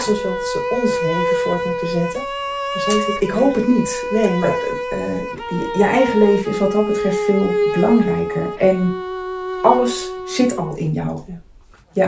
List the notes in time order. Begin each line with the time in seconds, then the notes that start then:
0.00 B4
2.14 C#5
3.22 B4
5.38 A#4
6.44 G#4
8.61 F#4